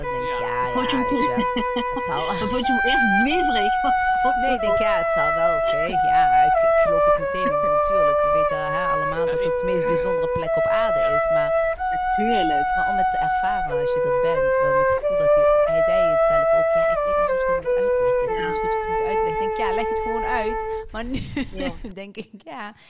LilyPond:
\new Staff \with { instrumentName = "flute" } { \time 4/4 \tempo 4 = 92 b'1 | g''4 fis''2 e''4~ | e''4 fis''4 e''8 d''8 cis''8 d''8~ | d''4 cis''4 b'2 |
e''2 fis''2~ | fis''4 b'4 c''4 d''4 | e''2 d''8 c''8 b'4 | a'1 | }